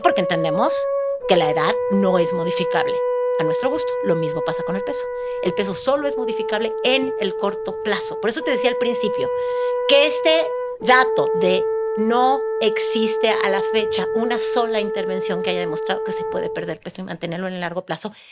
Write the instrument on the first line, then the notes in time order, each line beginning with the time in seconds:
horn
0.00 C#5
1.20 B4
5.99 A4
8.38 B4
10.80 A4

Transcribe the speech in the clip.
Porque entendemos que la edad no es modificable a nuestro gusto. Lo mismo pasa con el peso. El peso solo es modificable en el corto plazo. Por eso te decía al principio que este dato de no existe a la fecha una sola intervención que haya demostrado que se puede perder peso y mantenerlo en el largo plazo